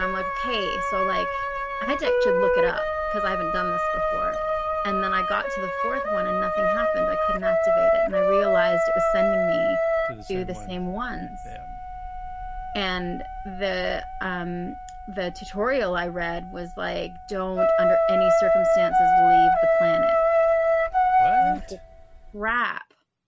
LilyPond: \new Staff \with { instrumentName = "flute" } { \time 4/4 \tempo 4 = 89 cis''2. b'4 | dis''1 | cis''4 dis''2 e''4 | d''8 e''2~ e''8 fis''4~ |
fis''1~ | fis''1~ | fis''2 e''2 | fis''4 e''2 fis''4 | }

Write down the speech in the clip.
I'm like, okay, so like I had to actually look it up because I haven't done this before. And then I got to the fourth one and nothing happened. I couldn't activate it. And I realized it was sending me to the to same the one. same ones. Yeah. And the um the tutorial I read was like, don't under any circumstances leave the planet. What? Crap.